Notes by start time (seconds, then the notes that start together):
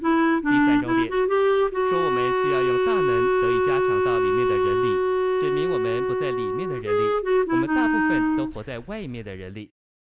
0.00 E4
0.41 D4
0.84 E4
1.08 F#4
1.27 G4
1.71 F#4
6.84 G#4
7.22 F#4
7.46 E4
7.64 D#4